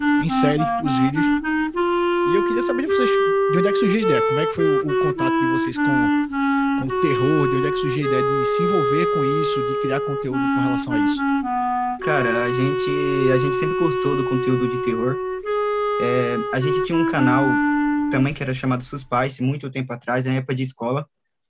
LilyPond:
\new Staff \with { instrumentName = "clarinet" } { \time 4/4 \tempo 4 = 105 d'8 c'8 ais8 c'8 d'8 dis'8 f'4~ | f'4 g'2 a'4 | g'8 fis'8 e'4 d'4 cis'4 | fis'2 gis'2~ |
gis'2 cis'4 d'8 cis'8 | b4 fis'2.~ | fis'2. gis'4~ | gis'4 fis'8 e'8 d'2 | }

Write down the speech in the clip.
em série os vídeos. E eu queria saber de vocês, de onde é que surgiu a ideia? Como é que foi o, o contato de vocês com, com o terror? De onde é que surgiu a ideia de se envolver com isso, de criar conteúdo com relação a isso? Cara, a gente, a gente sempre gostou do conteúdo de terror. É, a gente tinha um canal também que era chamado Suspice, muito tempo atrás, na época de escola,